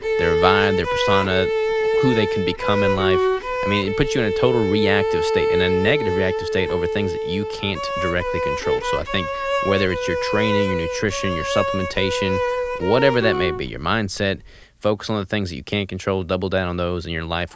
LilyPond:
\new Staff \with { instrumentName = "violin" } { \time 4/4 \tempo 4 = 141 a'2 b'4 a'4~ | a'2 b'4 fis'4 | b'4 a'2.~ | a'1~ |
a'2~ a'16 cis''4 b'8.~ | b'16 a'8 b'8 cis''2 b'8.~ | b'2 cis''2 | b'2 ais'4 fis'4 | }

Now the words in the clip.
their vibe, their persona, who they can become in life. I mean, it puts you in a total reactive state, in a negative reactive state over things that you can't directly control. So I think whether it's your training, your nutrition, your supplementation, whatever that may be, your mindset, focus on the things that you can't control, double down on those, and your life